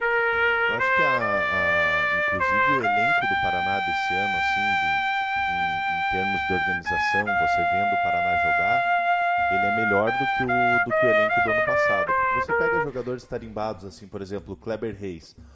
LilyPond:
\new Staff \with { instrumentName = "trumpet" } { \time 4/4 \tempo 4 = 149 ais'2 c''4 d''4~ | d''2 c''4 f''4 | g''1~ | g''1~ |
g''4 gis''4 f''2~ | f''1~ | f''4 g''4 f''4 dis''4 | f''8 dis''8 d''4 c''4 ais'4 | }